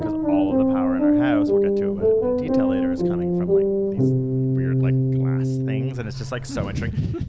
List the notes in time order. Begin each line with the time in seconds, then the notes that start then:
0.00 D#4
0.23 D4
0.50 C4
0.98 D4
1.47 G3
2.00 A3
2.21 B3
2.48 C4
2.98 F3
3.47 G3
3.97 C3